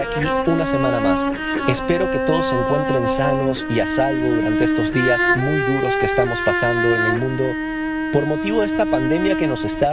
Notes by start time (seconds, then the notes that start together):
0.00 A#3
0.23 C4
0.45 C#4
1.36 D#4
1.58 C#4
1.76 C4
3.58 D#4
4.93 F4
5.37 G4
6.26 F4
7.17 D#4